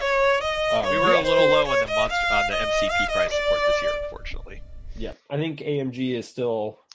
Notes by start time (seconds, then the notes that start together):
0.00 C#5
0.41 D#5
0.83 C#5
1.23 C5
1.65 C#5
1.87 D#5
2.09 F5
2.50 D#5
2.89 F5
3.08 D#5
3.30 D5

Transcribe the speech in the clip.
um, we were yeah, a little low on the monster on the MCP prize support this year, unfortunately. Yeah, I think AMG is still